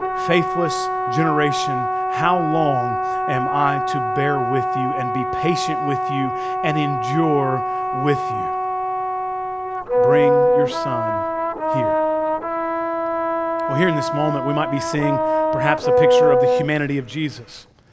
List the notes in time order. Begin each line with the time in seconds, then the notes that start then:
0.00 F#4
9.86 B3
10.70 E4
11.57 D#4
12.41 E4
15.00 D#4
15.81 B3